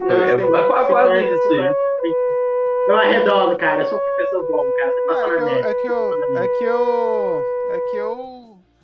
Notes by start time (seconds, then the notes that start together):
0.00 F#4
0.39 B4
0.80 C#5
1.19 B4
1.59 C#5
1.98 B4
3.58 C#5
4.39 B4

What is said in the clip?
Não, é, é, quase isso aí. Eu arredondo, cara. Eu sou um professor bom, cara. Você passa é, na é que eu, é que eu. É que eu.